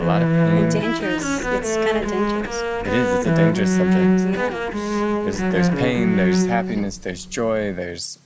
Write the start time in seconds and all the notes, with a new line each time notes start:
0.00 E3
0.81 E4
1.01 D#4
1.21 C#4
1.42 B3
1.62 A3
2.04 G#3
2.45 A#3
2.86 B3
3.25 E3
3.53 F#3
4.35 B3
4.51 A#3
4.72 G#3
5.37 F#3
5.54 F3
5.72 C#3
5.96 F#3